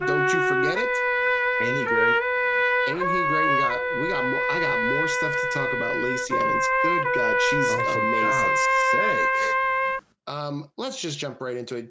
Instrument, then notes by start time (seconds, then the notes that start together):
trumpet
0.00 F#4
0.74 B4
1.86 A#4
2.20 B4
3.00 C#5
3.69 B4
6.30 C5
7.04 B4
7.78 C5